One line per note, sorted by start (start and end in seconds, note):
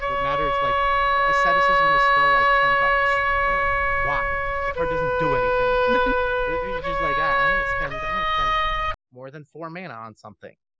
0.00 4.74 C#5
4.76 6.82 B4
6.82 7.87 C#5
7.89 8.94 D#5